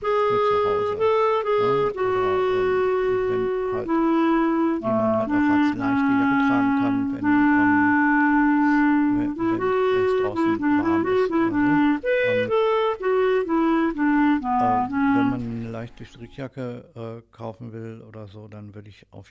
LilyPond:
\new Staff \with { instrumentName = "clarinet" } { \time 4/4 \tempo 4 = 125 gis'2 a'4 gis'4 | fis'1 | e'2 a4 d'4 | cis'2. d'4~ |
d'2.~ d'8 e'8 | fis'4. e'8 d'8 e'8 fis'8 e'8 | d'4 b'4 a'4 fis'4 | e'4 d'4 b4 cis'4 | }